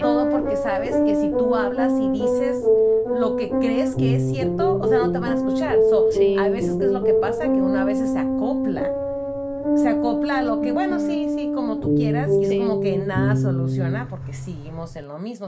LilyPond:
\new Staff \with { instrumentName = "tuba" } { \time 4/4 \tempo 4 = 137 d'4 cis'4 d'4 b4 | c'4 b4 a4 b4 | c'4 c4 f8 g8 a8 f8 | c'4 a4 g4 f8 g8 |
a8 ais8 c'2. | cis'2 d'2~ | d'2. d4 | g2 c2 | }